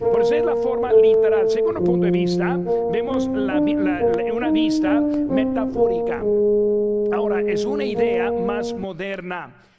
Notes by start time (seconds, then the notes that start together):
0.00 A#3
0.88 A3
1.78 F3
2.65 A#3
3.09 C4
3.51 D4
3.99 A#3
4.41 D#4
4.84 D4
5.29 C4
5.75 A#3
6.19 G#3
7.95 A#3